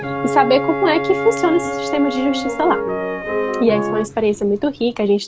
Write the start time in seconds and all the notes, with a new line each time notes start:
0.00 C#3 C#4 G#4 F5
1.64 C#4
2.25 C4
2.44 A#3 A#4
2.63 G#3
2.84 F#3 D#5
3.23 G#3 C4 G#4
3.47 F#4
3.67 C#3 G#3 F4 C#5